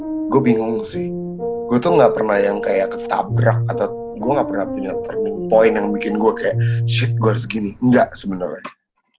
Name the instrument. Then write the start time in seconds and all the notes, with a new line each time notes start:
tuba
0.00 D#4
0.43 A3
0.93 F3
1.38 A#3
1.87 A3
2.34 A#3
3.28 A#2
3.71 A#3
4.20 D#4
4.42 D4
4.64 C4
4.90 A#3
5.11 A3
5.34 F3
5.59 A#3
6.51 A#2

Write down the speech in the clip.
gue bingung sih. Gue tuh nggak pernah yang kayak ketabrak atau gue nggak pernah punya turning point yang bikin gue kayak shit gue harus gini. Enggak sebenarnya.